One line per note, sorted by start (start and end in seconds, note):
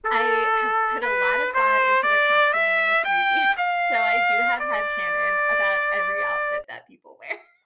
0.04 1.01 A4
1.01 1.52 B4
1.54 2.02 C5
2.02 2.53 D5
2.53 3.03 E5
3.04 3.55 G5
3.57 4.59 F5
4.59 6.62 D5